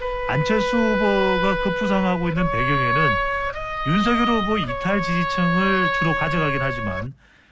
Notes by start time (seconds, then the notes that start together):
0.00 B4
2.35 C#5
3.53 D#5
4.67 C#5